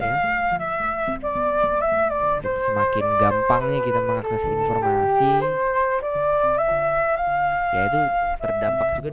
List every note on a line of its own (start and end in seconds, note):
0.00 0.58 F5
0.58 1.18 E5
1.22 1.81 D5
1.81 2.09 E5
2.09 2.39 D5
2.43 3.00 C5
3.00 3.30 D5
3.30 3.60 C5
3.60 4.20 B4
4.22 4.82 A4
4.82 5.41 G4
5.41 6.01 C5
6.01 6.57 D5
6.57 7.16 E5
7.16 8.36 F5
8.40 9.00 E5